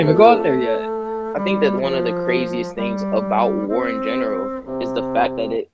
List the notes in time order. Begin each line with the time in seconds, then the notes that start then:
0.01 A3
1.36 G3
1.81 F3
2.77 G3
3.68 C4
4.64 C3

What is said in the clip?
even go out there yet. I think that one of the craziest things about war in general is the fact that it